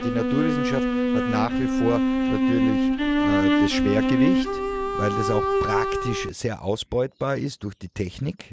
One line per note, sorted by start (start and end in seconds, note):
0.00 1.48 B3
1.49 2.97 C4
2.98 3.70 D4
3.70 4.44 C4
4.44 6.29 G4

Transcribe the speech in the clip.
Die Naturwissenschaft hat nach wie vor natürlich äh, das Schwergewicht, weil das auch praktisch sehr ausbeutbar ist durch die Technik.